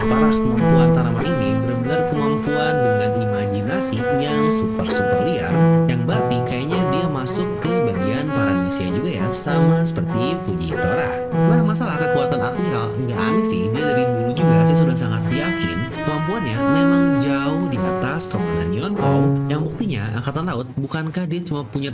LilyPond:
\new Staff \with { instrumentName = "double bass" } { \time 4/4 \tempo 4 = 98 a4 e4 c'4 b8 a8 | b2 c'8 b8 a4 | b4 e4 b,4 fis4 | gis8 ais8 c'8 cis'4 gis8 fis8 e8~ |
e8 fis4 b4 e4 b8~ | b8 gis4 a4 b4 e8~ | e4 e'4 dis'4 cis'4~ | cis'4 fis4 gis4 cis4 | }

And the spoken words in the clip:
Parah kemampuan tanaman ini benar-benar kemampuan dengan imajinasi yang super-super liar. Yang berarti kayaknya dia masuk ke bagian paramesia juga ya, sama seperti Fujitora. Nah masalah kekuatan Admiral nggak aneh sih, dia dari dulu juga saya sudah sangat yakin kemampuannya memang jauh di atas Komandan Yonko yang buktinya Angkatan Laut bukankah dia cuma punya